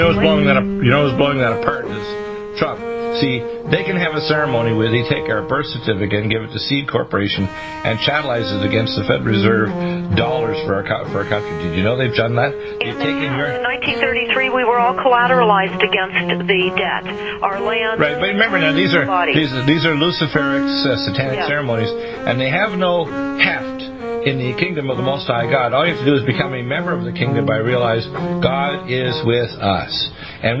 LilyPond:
\new Staff \with { instrumentName = "double bass" } { \time 4/4 \tempo 4 = 65 g4 c'8 ais8 gis4 ais4 | dis1 | dis'4 c'4 g8 f8 dis4 | gis2 cis'8 b8 ais8 gis8 |
fis8 f8 fis8 f8 fis8 gis8 ais8 b8 | cis'4 dis'4 cis'4 gis8 ais8 | c'8 gis8 cis'8 c'8 ais8 gis8 fis8 dis8 | gis8 fis8 f8 cis8 fis8 f8 fis8 dis8 | }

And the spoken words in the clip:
know what's blowing that up, you know what's blowing that apart is Trump. See, they can have a ceremony where they take our birth certificate and give it to Cede Corporation and channelize it against the Fed Reserve dollars for our for our country. Did you know they've done that? They've and taken your... In 1933, we were all collateralized against the debt, our land. Right, but remember now these are these, these are Luciferic uh, satanic ceremonies, and they have no heft in the kingdom of the Most High God. All you have to do is become a member of the kingdom by realize God is with us. And